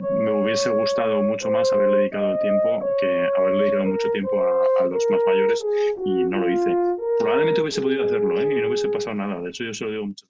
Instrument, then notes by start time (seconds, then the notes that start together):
horn
0.00 C#5
1.40 C5
2.12 D#5
2.80 C#5
3.84 A#4
4.23 C5
4.91 A#4
5.60 G#4
5.97 F#4
6.30 F4
6.98 A#4
7.72 G#4